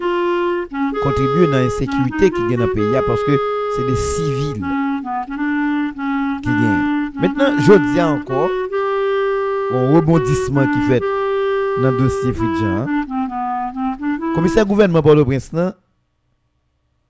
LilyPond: \new Staff \with { instrumentName = "clarinet" } { \time 4/4 \tempo 4 = 131 f'4. cis'8 gis'2 | cis'8 dis'8 f'8 fis'8 gis'2~ | gis'2 cis'4 b8 cis'16 d'16~ | d'4 cis'4 d'4. cis'8 |
d'2 fis'4 g'4~ | g'2 fis'4 d'4 | g'2. e'4 | d'8 c'8 b4 c'8 d'8 e'4 | }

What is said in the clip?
contribuer dans l'insécurité qui gagne dans le pays parce que c'est des civils qui gagnent. Maintenant, je dis encore, un rebondissement qui fait dans le dossier Fridjan, hein. commissaire gouvernement Port-au-Prince,